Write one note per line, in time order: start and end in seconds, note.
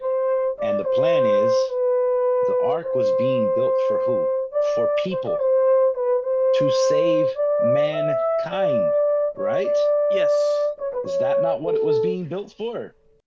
0.00 0.57 C5
0.58 0.84 D5
0.84 1.68 C5
1.68 2.81 B4
2.82 4.52 C5
4.52 5.08 D5
5.10 5.24 C5
5.25 5.39 D5
5.39 5.94 C5
5.94 6.22 B4
6.23 7.35 C5
7.35 7.92 D5
7.92 8.48 E5
8.50 9.34 D5
9.35 9.63 C#5
9.64 10.77 D5
10.78 10.92 C#5
10.92 11.04 B4
11.04 11.61 C#5
11.63 12.20 A4